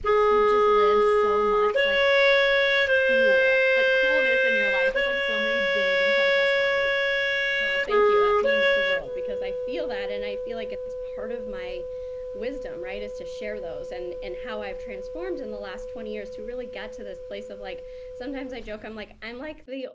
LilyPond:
\new Staff \with { instrumentName = "clarinet" } { \time 4/4 \tempo 4 = 103 gis'2. cis''4~ | cis''4 c''2.~ | c''8 cis''2.~ cis''8~ | cis''4. gis'4 cis''4 b'8~ |
b'1~ | b'1~ | b'1~ | b'1 | }